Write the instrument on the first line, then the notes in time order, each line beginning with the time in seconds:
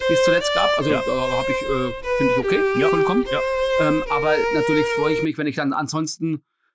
violin
0.00 C5
0.40 D5
0.81 C5
2.02 B4
2.43 G4
3.25 C5
4.05 A#4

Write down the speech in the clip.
die es zuletzt gab. Also ja. da habe ich, äh, finde ich okay, ja. vollkommen. Ja. Ähm, aber natürlich freue ich mich, wenn ich dann ansonsten